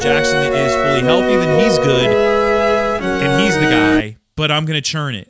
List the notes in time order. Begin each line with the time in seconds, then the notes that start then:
0.00 A#3 F#4 C#5 F#5
0.52 E5
1.00 B3 B4 D#5
1.51 A#3
2.01 G#3 G#4 E5
2.99 F#3 C#4 A#4 F#5
3.52 D#4